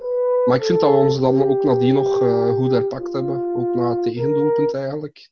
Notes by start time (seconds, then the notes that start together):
0.00 B4
0.59 A4
1.17 G4
2.98 F4
4.16 A#4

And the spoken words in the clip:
Maar ik vind dat we ons dan ook nadien nog uh, goed herpakt hebben. Ook na het tegendoelpunt eigenlijk.